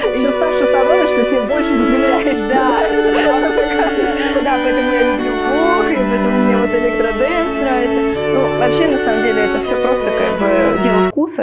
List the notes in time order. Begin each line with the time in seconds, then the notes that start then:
0.00 B3 F#4 B4 D5
1.48 C#4 E4 A4 E5
2.22 D4 F#5
3.71 C#4
4.45 B3 B4 G5
5.18 A3 F#4 F#5
5.93 G3 B4 E5
6.64 A3 A4
7.43 C#4
8.13 D3 F#4 D5
8.90 D4 F#5
9.28 C#4
9.62 B3 B4 D#5
10.00 A3
10.37 G#3 E4 E5
10.74 F#3 F#4 A#4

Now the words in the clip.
Чем старше становишься, тем больше заземляешься. да, абсолютно. Да, поэтому я люблю вок, и поэтому мне вот электроденс нравится. Ну, вообще, на самом деле, это все просто как бы дело вкуса,